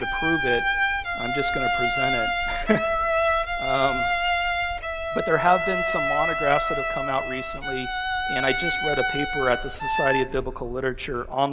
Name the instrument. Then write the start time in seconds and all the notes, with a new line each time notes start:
violin
0.00 G5
1.04 F5
2.66 E5
3.46 F5
4.82 E5
7.61 F#5
9.79 A5